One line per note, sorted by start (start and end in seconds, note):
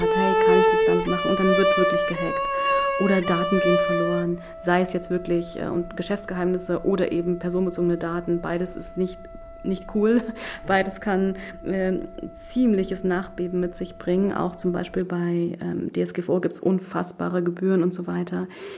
0.00 1.05 A4
1.06 2.13 D5
2.14 3.21 C#5
3.22 4.25 D5
4.25 14.96 E5